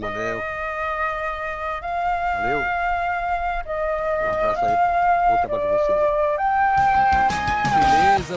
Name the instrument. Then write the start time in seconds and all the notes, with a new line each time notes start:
flute
0.01 D#5
1.81 F5
3.65 D#5
4.55 F5
5.47 D5
6.37 G5
7.28 G#5
7.72 G5